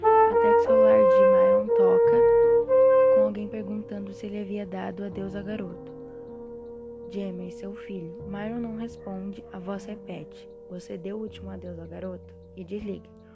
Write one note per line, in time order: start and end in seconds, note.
0.02 0.32 A4
0.32 0.65 A#4
0.66 1.66 C5
1.67 2.67 A#4
2.67 3.34 C5
3.34 12.66 A#4